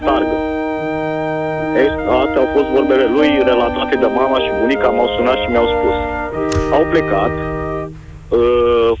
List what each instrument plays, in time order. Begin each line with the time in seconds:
0.00 tuba D#4, trombone D#4, horn A#4, trumpet G5
0.78 tuba D#3
1.58 tuba D#4
1.98 trumpet F5
2.38 trumpet G5
2.74 tuba D4
3.14 tuba C4, trombone D4, horn D5
3.54 tuba B3
3.91 tuba C4, trombone D#4, horn G4
4.34 tuba A#3
4.69 tuba G#3, horn C5, trumpet F5
5.51 tuba A#3, trombone D4, horn A#4
6.32 tuba D#3, trombone G4, trumpet D#5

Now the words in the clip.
targă. Ei, astea au fost vorbele lui, relatate de mama și bunica, m-au sunat și mi-au spus. Au plecat, uh,